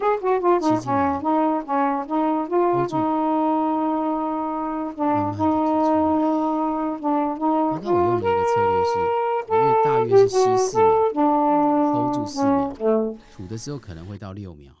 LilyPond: \new Staff \with { instrumentName = "saxophone" } { \time 4/4 \tempo 4 = 146 gis'8 fis'8 f'8 dis'8 cis'4 dis'4 | cis'4 dis'4 f'4 dis'4~ | dis'1 | d'4 dis'2.~ |
dis'4 d'4 dis'4 f'4 | ais'2. a'4~ | a'8 g'8 fis'4 a'4 d'4~ | d'2 cis'4 a4 | }